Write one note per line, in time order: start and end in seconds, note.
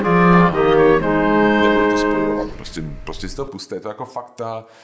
0.00 0.50 F3
0.00 0.52 F4
0.00 0.49 G#4
0.00 0.52 D5
0.50 0.98 D#3
0.50 1.00 A#3
0.50 1.02 G4
0.50 0.76 D#5
0.76 1.01 C#5
1.00 2.46 G#3
1.00 2.47 G#3
1.00 2.48 D#4
1.00 2.47 C5